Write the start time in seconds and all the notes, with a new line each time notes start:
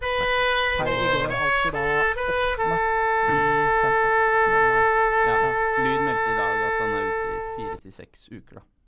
0.01 B4
0.85 C5
1.29 C#5
1.73 A4
2.16 B4
2.57 A4